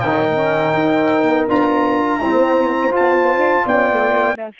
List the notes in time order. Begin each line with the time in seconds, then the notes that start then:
0.00 D#3 D#4 A#4 G5
0.73 D#4
1.48 D4 F4 A#5
2.20 C4 E4 C5
2.90 F4 A5
3.65 B3 D5 G5